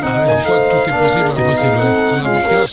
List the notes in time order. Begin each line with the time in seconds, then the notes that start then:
0.00 C4 D#4 D#5 F#5
0.25 A#3 G#5
0.44 A3 C5 F5
0.90 A#3 D4 A#4
1.16 G#4
1.33 B3 D#4 F#4 D#5
1.57 G#4 F5
1.77 C4 A4 F#5
2.21 G#3 C#4 F4 F5
2.46 A#3 G4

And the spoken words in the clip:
Ah Comme quoi tout est possible. Tout est possible, ouais. À n'importe quel âge.